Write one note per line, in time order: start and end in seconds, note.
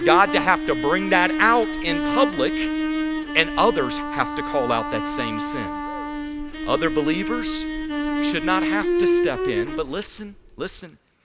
0.00 0.23 F4
0.25 0.47 D4
0.47 1.86 D#4
1.86 2.32 D4
2.32 3.25 D#4
3.26 6.51 D4
6.53 7.89 D#4
7.89 8.35 D4
8.37 8.82 D#4
8.82 9.29 F4
9.34 9.53 F#4
9.53 9.65 F4
9.68 9.79 D#4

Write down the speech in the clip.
God to have to bring that out in public and others have to call out that same sin. Other believers should not have to step in, but listen, listen.